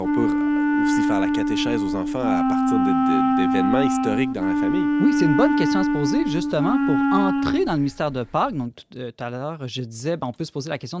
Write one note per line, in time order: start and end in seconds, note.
0.00 2.18 D4
2.18 4.35 C4
4.35 6.54 D4
6.55 7.64 C#4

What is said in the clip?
On peut aussi faire la catéchèse aux enfants à partir d'événements historiques dans la famille. Oui, c'est une bonne question à se poser, justement, pour entrer dans le mystère de Pâques. Donc, tout euh, tout à l'heure, je disais, ben, on peut se poser la question